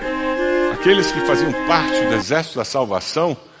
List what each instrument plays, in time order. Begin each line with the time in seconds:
0.00 cello C4, viola D#4, violin C5, clarinet G#5
0.37 cello D4, viola F4
0.73 cello D#4, viola G4, violin A#4, clarinet G5
1.13 cello C#4, viola F4
1.50 cello C4, viola D#4, violin C5, clarinet G#5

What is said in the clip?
Aqueles que faziam parte do exército da salvação